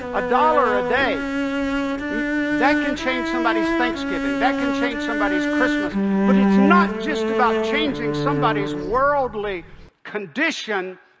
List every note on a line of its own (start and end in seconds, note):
0.00 0.98 B3
1.01 1.99 C#4
1.99 2.97 D4
2.97 3.94 E4
3.94 4.91 C#4
4.91 5.90 D4
5.92 6.87 G3
6.87 7.86 A3
7.90 8.89 D3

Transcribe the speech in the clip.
A dollar a day, that can change somebody's Thanksgiving. That can change somebody's Christmas. But it's not just about changing somebody's worldly condition